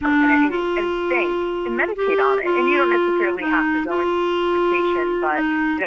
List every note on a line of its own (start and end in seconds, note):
0.01 0.49 D4
0.49 1.94 F4
1.95 2.42 G4
2.42 3.38 F4
3.38 3.87 D#4
3.87 5.31 F4
5.31 5.80 D#4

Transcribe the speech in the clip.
for a minute and, and think and meditate on it. And you don't necessarily have to go into meditation, but you